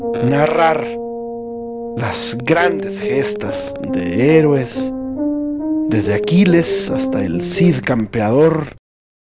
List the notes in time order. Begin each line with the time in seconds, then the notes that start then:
0.00 A#3
2.58 G3
2.99 G#3
3.45 C#4
3.86 C4
4.28 A#3
4.74 C4
5.16 D4
5.59 D#4
6.02 G#3
6.47 B3
6.66 G3
6.88 C4
7.32 F3
7.54 G3